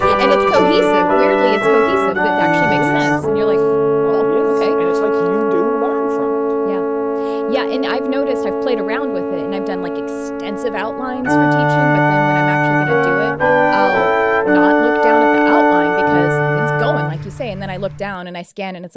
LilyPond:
<<
  \new Staff \with { instrumentName = "trumpet" } { \time 4/4 \tempo 4 = 112 d''2 e''2 | fis''2 e''2~ | e''1~ | e''1~ |
e''1~ | e''4 fis''2.~ | fis''4 g''2 fis''4~ | fis''1 | }
  \new Staff \with { instrumentName = "horn" } { \time 4/4 b'4 a'4 b'4 a'4~ | a'1~ | a'1~ | a'1~ |
a'1~ | a'1~ | a'4 b'4 a'2~ | a'1 | }
  \new Staff \with { instrumentName = "trombone" } { \time 4/4 g'4 d'2 cis'4 | d'2 cis'2~ | cis'1~ | cis'1~ |
cis'1~ | cis'4 d'2. | cis'4 d'4 e'4 d'4~ | d'1 | }
  \new Staff \with { instrumentName = "tuba" } { \time 4/4 g4 fis4 g4 a8 g8 | fis8 e8 d4 a2~ | a1~ | a1~ |
a1~ | a4 d2. | ais4 b4 cis'4 d'4~ | d'2 d2 | }
>>